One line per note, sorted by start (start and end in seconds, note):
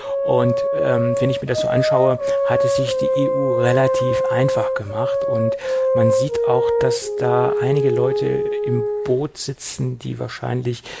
0.00 1.45 C#5
1.47 2.18 D#5
2.18 2.86 C#5
2.86 4.85 C5
4.86 5.58 C#5
5.61 6.28 C5
6.28 7.01 A#4
7.02 9.19 G#4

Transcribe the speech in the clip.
Und ähm, wenn ich mir das so anschaue, hat es sich die EU relativ einfach gemacht. Und man sieht auch, dass da einige Leute im Boot sitzen, die wahrscheinlich